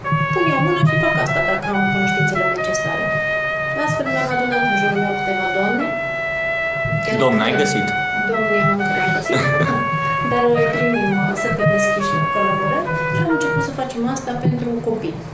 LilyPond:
\new Staff \with { instrumentName = "trumpet" } { \time 4/4 \tempo 4 = 140 cis''2 dis''4 e''8. gis''16 | fis''4. e''8 dis''2~ | dis''4. e''8 fis''8 g''4 fis''8~ | fis''4. e''2~ e''8~ |
e''4. fis''2 e''8~ | e''8 fis''4 e''8 d''8 cis''4.~ | cis''8 dis''8 e''8 gis''8 fis''8 e''8 dis''4 | cis''2 b'4 ais'4 | }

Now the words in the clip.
pun eu mâna și fac asta, dacă am cunoștințele necesare. Și astfel mi-am adunat în jurul meu câteva doamne. Chiar Domn, ai câteva- găsit? Domnii încă le-am găsit. Dar primim uh, suntem deschiși la colaborări și am început să facem asta pentru copii.